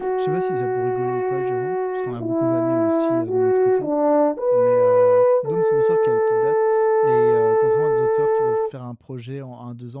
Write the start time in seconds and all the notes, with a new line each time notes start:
0.00 F#4
2.20 E4
3.27 F#4
3.81 D4
4.37 B4
5.44 A4